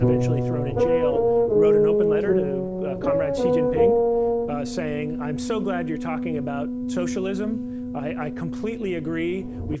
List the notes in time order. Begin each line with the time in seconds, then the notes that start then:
0.00 B2
0.76 B3
1.13 A#3
1.48 G#3
2.26 F#3
3.03 C#4
3.37 B3
3.75 A#3
4.50 B3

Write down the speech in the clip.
eventually thrown in jail wrote an open letter to uh, Comrade Xi Jinping uh, saying, I'm so glad you're talking about socialism. I, I, completely agree. We've